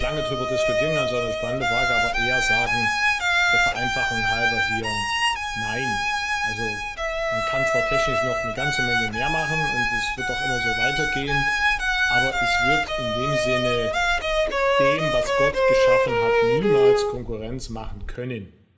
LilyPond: \new Staff \with { instrumentName = "violin" } { \time 4/4 \tempo 4 = 112 dis''2. f''4 | g''4 gis''4 f''4 g''4~ | g''4 ais''4 gis''2~ | gis''4 e''2. |
fis''4 gis''2 fis''4~ | fis''4 gis''4 fis''4 f''4 | dis''2 f''8 dis''8 cis''4 | dis''8 cis''8 c''4 ais'4 gis'4 | }